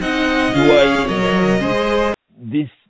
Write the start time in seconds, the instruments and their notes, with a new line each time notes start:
0.00 cello C4, viola D#4, violin D#5 F#5
0.53 cello C#4, viola F4, violin F5
0.76 viola G#4, violin C#5
1.08 cello F#3, viola A#4, violin D#5
1.60 cello G#3, viola G#4, violin C5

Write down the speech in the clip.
do I have this this